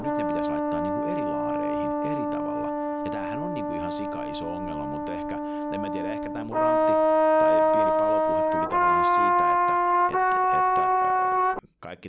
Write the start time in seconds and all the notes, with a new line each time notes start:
0.00 D4
6.53 D#4
8.71 F4
10.12 F#4